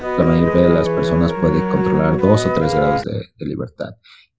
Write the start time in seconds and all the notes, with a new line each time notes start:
0.00 B3 F#4 B4 D#5
0.23 A#3
0.41 G#3 G#4
0.65 F#3
0.82 E3 C#5
1.25 A#4
1.36 F#3 F#4
2.17 B3 B4 D#5
2.60 A#3 G#4 F5
2.82 G#3